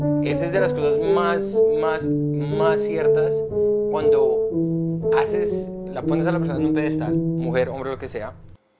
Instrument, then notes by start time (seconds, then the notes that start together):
tuba
0.00 D4
0.28 C#4
0.55 B3
0.79 A3
1.04 G3
1.52 A3
2.00 D3
2.50 G#3
3.00 A3
3.50 G#3
4.00 A3
4.50 E3
5.02 A3
5.27 G#3
5.49 F#3
6.02 E3
6.53 D#3
7.06 E3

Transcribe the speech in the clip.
esa es de las cosas más, más, más ciertas cuando haces, la pones a la persona en un pedestal, mujer, hombre, lo que sea,